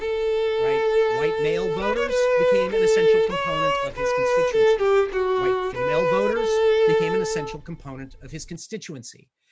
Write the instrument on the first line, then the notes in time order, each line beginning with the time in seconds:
violin
0.00 A4
1.80 B4
1.96 C#5
2.08 B4
2.71 A4
3.29 C#5
3.96 B4
4.52 A4
4.79 G4
5.12 F#4
5.75 B4
6.34 A4